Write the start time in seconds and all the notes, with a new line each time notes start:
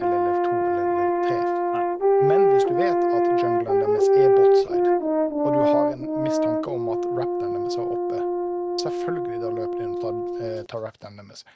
0.00 F4
2.00 G4
2.65 F4
3.68 G4
3.83 G#4
3.98 G4
4.68 F4
5.00 D#4
5.29 D4
5.99 D#4
6.66 F4